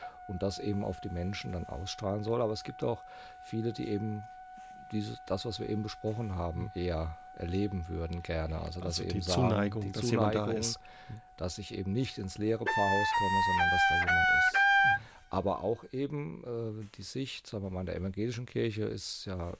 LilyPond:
\new Staff \with { instrumentName = "trumpet" } { \time 4/4 \tempo 4 = 128 fis''1~ | fis''1~ | fis''1~ | fis''1~ |
fis''1~ | fis''1~ | fis''2. a''4 | ais''4 g''4 fis''4 g''4 | }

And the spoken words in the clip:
und das eben auf die Menschen dann ausstrahlen soll. Aber es gibt auch viele, die eben dieses, das, was wir eben besprochen haben, eher erleben würden gerne. Also, dass also die sagen, Zuneigung, die dass Zuneigung, jemand da ist. Dass ich eben nicht ins leere Pfarrhaus komme, sondern dass da jemand ist. Mhm. Aber auch eben äh, die Sicht, sagen wir mal, in der evangelischen Kirche ist ja,